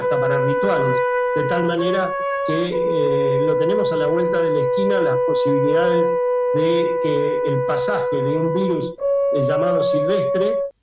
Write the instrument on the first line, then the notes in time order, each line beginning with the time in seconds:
horn
0.00 B4
1.77 C#5
2.71 B4
8.98 C#5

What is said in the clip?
hasta para rituales, de tal manera que lo tenemos a la vuelta de la esquina las posibilidades de que el pasaje de un virus llamado silvestre